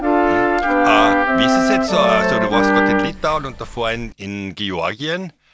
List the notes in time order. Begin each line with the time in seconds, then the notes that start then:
0.00 D4 F4 A4 F5
0.61 B3 D4 G4
1.25 C4 E5
1.87 F#3 A3 A4 D5
2.20 C5
2.48 G3 D4 G4 A#4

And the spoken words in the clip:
Hm. Äh, wie ist es jetzt so? Also, du warst gerade in Litauen und davor in, in Georgien.